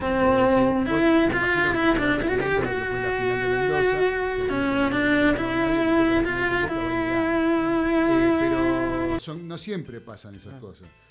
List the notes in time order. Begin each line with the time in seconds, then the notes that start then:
0.01 C4
0.85 E4
1.32 F4
1.74 E4
1.98 D4
2.22 E4
2.28 F#4
2.40 G4
2.64 F#4
4.49 C#4
4.92 D4
5.36 E4
6.24 F4
6.68 E4